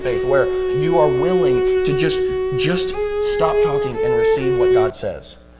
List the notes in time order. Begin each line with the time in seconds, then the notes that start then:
0.00 F#4
2.93 G#4
3.94 A4
4.39 F#4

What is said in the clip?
faith where you are willing to just, just stop talking and receive what God says.